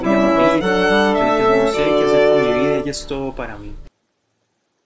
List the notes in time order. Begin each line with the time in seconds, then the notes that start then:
0.00 G3 C#4 E4 E5
0.33 E3
0.60 F#3 D4 A4 F#5
0.89 G3
1.14 A3 E5
1.44 C#4
1.73 D3 F#4 D5